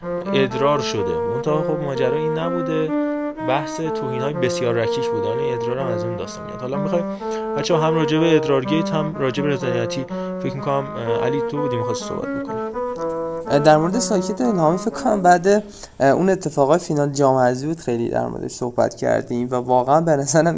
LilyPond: \new Staff \with { instrumentName = "bassoon" } { \time 4/4 \tempo 4 = 125 f8 g8 a4 ais4 f4 | ais4 c'4 d'4 dis'4 | a4 f4 ais2 | f4 gis4 g4 a4 |
ais4 dis4 g4 gis8 fis8 | f4 fis4 gis4 ais4 | b4 gis8 cis'8 a8 b8 e4 | a8 gis8 fis4 gis4 cis4 | }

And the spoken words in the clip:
ادرار شده. منتها خب ماجرا این نبوده. بحث توهین های بسیار رکیک بوده. حالا ادرار هم از اون داستان میاد. حالا می‌خوای بچه هم راجع به ادرارگیت هم راجع به رضانیتی فکر می‌کنم علی تو بودی می‌خواستی صحبت بکنی. در مورد ساکت الهامی فکر کنم بعد اون اتفاقای فینال جام حذفی بود خیلی در موردش صحبت کردیم و واقعا به نظرم